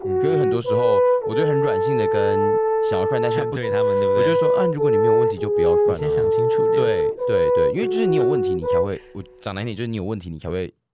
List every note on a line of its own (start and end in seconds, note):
0.00 0.59 F#4
0.64 1.22 B4
1.22 3.59 A4
3.61 4.77 B4
4.77 5.36 A4
5.37 5.96 G#4
5.98 7.17 A4
7.17 7.75 B4
7.75 8.61 F#4
8.61 8.91 B4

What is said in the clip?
嗯所以很多时候，我就很软性的跟想要算，但是劝不对他们，对不对？我就说啊，如果你没有问题就不要你算先想啊。清楚，对对对，因为就是你有问题，你才会我讲难听点，就是你有问题，你才会